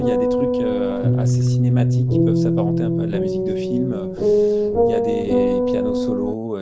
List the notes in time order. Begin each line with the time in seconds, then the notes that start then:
0.00 B3
1.03 B2
2.11 E3
3.11 F#3
4.20 G#3
4.74 A#3
5.29 B3